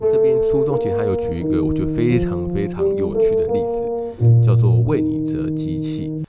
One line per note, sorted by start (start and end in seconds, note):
0.01 0.70 A3
0.70 1.40 A#3
1.40 2.08 D#3
2.08 2.77 F3
2.77 3.12 G3
3.14 3.48 A3
3.48 4.17 A#3
4.20 4.89 A#2
4.89 6.24 D#3